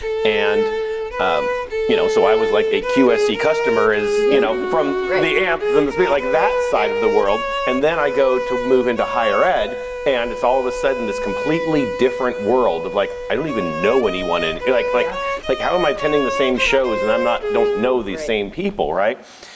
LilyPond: \new Staff \with { instrumentName = "violin" } { \time 4/4 \tempo 4 = 107 a'2 b'4 a'4~ | a'4 b'8 gis'8 ais'4 gis'4 | fis'2 gis'8 ais'8 b'4 | ais'4 cis''4 b'2 |
cis''4 b'2.~ | b'1 | cis''4 dis''4 b'4 cis''8 dis''8~ | dis''8 cis''4 c''16 ais'16 c''4 gis'4 | }